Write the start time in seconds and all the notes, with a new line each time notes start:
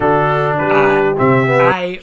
0.00 D3 D4 F#4 A4
0.58 G3 G4 B4
1.17 C3 C4 E5
1.46 B3